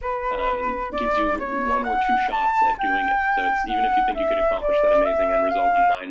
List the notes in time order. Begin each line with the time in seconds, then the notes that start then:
0.01 B4
0.92 D5
1.39 C#5
1.83 F#5
2.31 A5
2.78 G5
3.67 F#5
4.14 E5
4.61 D5
5.04 E5
5.49 F5